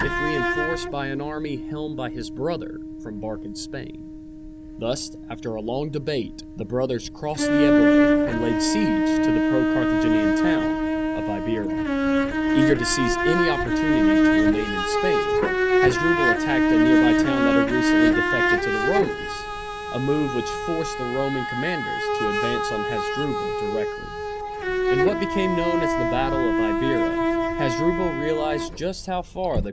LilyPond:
\new Staff \with { instrumentName = "cello" } { \time 4/4 \tempo 4 = 67 f'4 dis'2.~ | dis'1~ | dis'16 d'4 dis'2~ dis'8.~ | dis'4~ dis'16 cis'8 dis'8 f'4 dis'8.~ |
dis'16 gis'4 fis'8 f'8 dis'4 cis'8 dis'16~ | dis'16 f'8 g'8 gis'2~ gis'8.~ | gis'2.~ gis'8 fis'8 | e'1 | }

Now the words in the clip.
if reinforced by an army helmed by his brother from Barcid Spain? Thus, after a long debate, the brothers crossed the Ebro and laid siege to the pro Carthaginian town of Ibera. Eager to seize any opportunity to remain in Spain, Hasdrubal attacked a nearby town that had recently defected to the Romans, a move which forced the Roman commanders to advance on Hasdrubal directly. In what became known as the Battle of Ibera, Hasdrubal realized just how far the